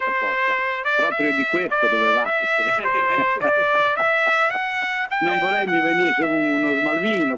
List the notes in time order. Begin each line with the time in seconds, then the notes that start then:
0.00 C5
0.84 D5
1.11 E5
1.70 D5
2.25 E5
2.83 C5
3.40 D5
3.96 E5
4.50 F#5
5.10 G5
5.67 F#5
6.22 E5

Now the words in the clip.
capoccia, proprio di questo dovevate. Beh, certo. non vorrei mi venisse un- uno smalvino